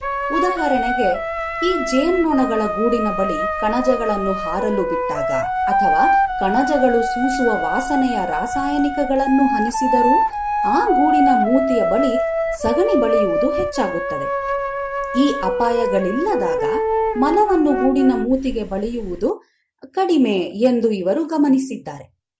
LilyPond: \new Staff \with { instrumentName = "flute" } { \time 4/4 \tempo 4 = 105 cis''4 fis''4 e''2 | dis''1 | b'4 e''8 fis''8 g''4 fis''4~ | fis''1 |
gis''4 a''4 gis''4 fis''4 | e''2 d''2 | cis''2. b'4 | cis''8 b'8 a'4 gis'8 fis'4. | }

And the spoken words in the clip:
ಉದಾಹರಣೆಗೆ, ಈ ಜೇನ್ನೊಣಗಳ ಗೂಡಿನ ಬಳಿ ಕಣಜಗಳನ್ನು ಹಾರಲು ಬಿಟ್ಟಾಗ ಅಥವಾ ಕಣಜಗಳು ಸೂಸುವ ವಾಸನೆಯ ರಾಸಾಯನಿಕಗಳನ್ನು ಹನಿಸಿದರೂ ಆ ಗೂಡಿನ ಮೂತಿಯ ಬಳಿ ಸಗಣಿ ಬಳಿಯುವುದು ಹೆಚ್ಚಾಗುತ್ತದೆ. ಈ ಅಪಾಯಗಳಿಲ್ಲದಾಗ ಮಲವನ್ನು ಗೂಡಿನ ಮೂತಿಗೆ ಬಳಿಯುವುದು ಕಡಿಮೆ ಎಂದು ಇವರು ಗಮನಿಸಿದ್ದಾರೆ.